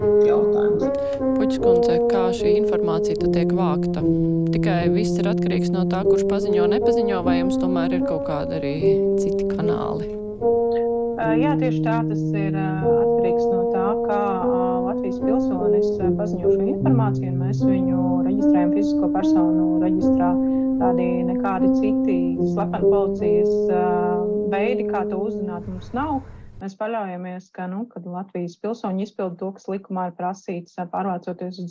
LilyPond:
\new Staff \with { instrumentName = "tuba" } { \time 4/4 \tempo 4 = 75 gis4 cis'8 c'8 ais4 gis4 | f4 e4 f4. g8 | gis8 ais8 c'4 cis'4 g4 | gis4 ais4 dis2 |
ais2 b4 c'8 gis8 | f8 g8 c4 c'4 d'4 | dis'4 c'4 b4 c'4 | f8 g8 gis2. | }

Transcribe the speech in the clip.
jautājums. Puķskundze, kā šī informācija tiek vākta? Tikai viss ir atkarīgs no tā, kurš paziņo, nepaziņo, vai jums tomēr ir kaut kādi arī citi kanāli? Jā, tieši tā tas ir atkarīgs no tā, kā Latvijas pilsonis paziņo šo informāciju, un mēs viņu reģistrējam fizisko personu reģistrā. Tādi nekādi citi slepeni policijas veidi, kā to uzzināt, mums nav. Mēs paļaujamies, ka, nu, kad Latvijas pilsoņi izpilda to, kas likumā ir prasīts, pārvācoties uz